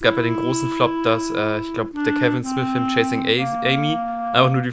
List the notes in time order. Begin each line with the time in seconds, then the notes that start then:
0.01 E4
1.93 D4
2.41 C4
3.36 A#3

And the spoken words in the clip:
gab ja den großen Flop, dass, äh, ich glaube, der Kevin Smith-Film Chasing Amy einfach nur die